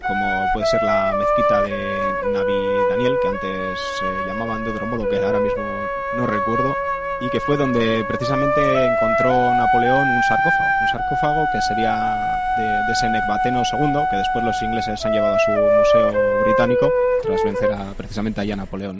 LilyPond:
\new Staff \with { instrumentName = "flute" } { \time 4/4 \tempo 4 = 108 fis''4 e''4 d''4 cis''4 | b'2 cis''2~ | cis''4 b'4 cis''2~ | cis''2~ cis''8. d''4 e''16~ |
e''8. fis''4 g''2 fis''16~ | fis''1~ | fis''2. e''4 | d''4 c''4 b'4 a'8 b'16 c''16 | }